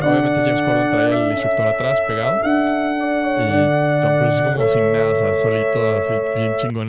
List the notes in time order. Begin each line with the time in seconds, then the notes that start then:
0.00 D4 A4 D5 F#5
1.10 E5
1.34 C#4 E5
2.43 D4 F#5
2.99 D5
3.23 C#5
3.48 D3 D5
4.56 A3 C#5 E5